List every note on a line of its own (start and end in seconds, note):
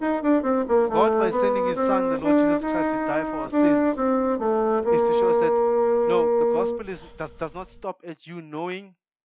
0.00 0.22 D#4
0.22 0.42 D4
0.42 0.64 C4
0.68 0.88 A#3
0.88 1.30 A3
1.30 1.74 B3
1.74 2.19 C4
2.23 2.61 D4
2.61 3.49 D#4
3.51 3.95 D4
3.96 4.38 C4
4.38 4.82 A3
4.83 6.82 A#3